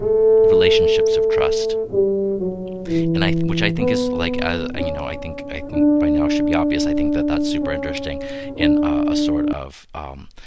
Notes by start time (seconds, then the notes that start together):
0.00 A3
1.91 G3
2.39 F#3
2.87 E3
3.78 B3
4.76 C#4
5.72 D4
7.60 C#4
8.59 D4